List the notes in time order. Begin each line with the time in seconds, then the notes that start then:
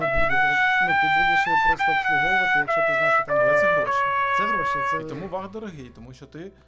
0.00 E5
0.29 F#5
0.88 G5
1.45 A5
1.78 G5
2.04 F#5
2.67 E5
3.28 D5
3.85 C#5